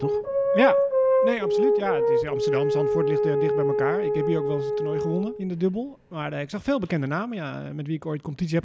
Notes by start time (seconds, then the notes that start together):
0.00 G#4
0.23 C#5
0.90 C5
1.38 G#4
1.85 A#4
2.28 G#4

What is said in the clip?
toch? Ja, nee, absoluut. Ja, het is Amsterdam. Zandvoort ligt eh, dicht bij elkaar. Ik heb hier ook wel eens een toernooi gewonnen in de dubbel. Maar eh, ik zag veel bekende namen, ja, eh, met wie ik ooit competitie heb